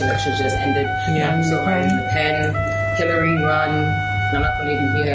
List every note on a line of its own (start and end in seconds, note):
0.00 0.83 G5
0.83 2.52 F#5
2.53 3.36 E5
3.36 5.05 F#5